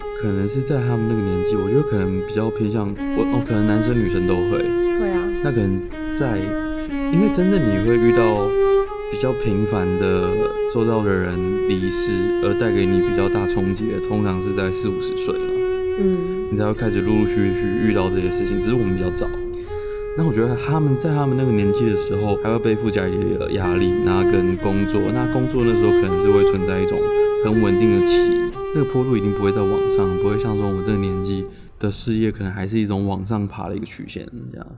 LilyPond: \new Staff \with { instrumentName = "viola" } { \time 4/4 \tempo 4 = 61 gis'2. cis'8 dis'8 | f'2 dis'4 cis'8 dis'8 | f'8 g'8 gis'2~ gis'8 fis'8 | f'2 fis'2~ |
fis'4 f'2. | gis'1 | f'4 dis'4 f'8 g'8 gis'4 | f'4 g'2. | }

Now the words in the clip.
可能是在他们那个年纪，我觉得可能比较偏向我哦，可能男生女生都会，会啊，那可能在，因为真正你会遇到。比较频繁的做到的人离世，而带给你比较大冲击的，通常是在四五十岁嘛。嗯，你才会开始陆陆续续遇到这些事情。只是我们比较早。那我觉得他们在他们那个年纪的时候，还要背负家里的压力，那跟工作，那工作那时候可能是会存在一种很稳定的起，那个坡度一定不会再往上，不会像说我们这个年纪的事业可能还是一种往上爬的一个曲线这样。